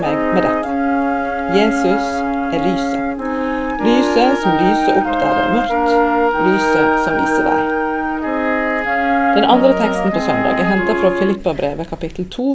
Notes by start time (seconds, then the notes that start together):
0.00 C4 D#4 G#4 D#5
0.63 C#4 F5
1.87 C#3
2.54 C#4
3.17 C4 D#4 G#5
3.77 D4 F4 A#4
4.39 D#4 G5
5.04 G#3 C5 F5
5.69 A#3 D4 A#4
6.32 D#3 D#4 G5
8.20 C4 G#4 D#5
8.82 C#4 F5
9.47 F#3 A#4 D#5
9.78 C4
9.93 A#3
10.11 G#3 C4 G#4
10.74 C#3 F4 C#5